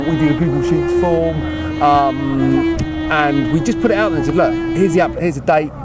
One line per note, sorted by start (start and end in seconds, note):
0.00 0.39 D#4
0.43 1.21 F4
1.21 2.38 D#4
2.38 2.77 E4
2.79 3.57 D#4
3.57 5.15 E4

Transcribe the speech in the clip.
We did a Google Sheets form, um, and we just put it out there and said, "Look, here's the app. Here's a date.